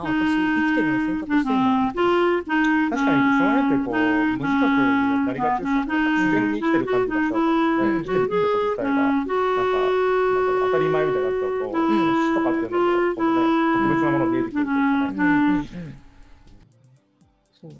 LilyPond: \new Staff \with { instrumentName = "clarinet" } { \time 4/4 \tempo 4 = 123 dis'2~ dis'8 d'8 c'4 | f'4 dis'4 cis'2 | dis'4 cis'2 b8 cis'8 | dis'4. e'8 fis'8 dis'8 e'4~ |
e'8 fis'8 gis'4 cis'4 fis'4~ | fis'1 | e'2 f'4 e'4~ | e'4.~ e'16 d'16 cis'4 d'4 | }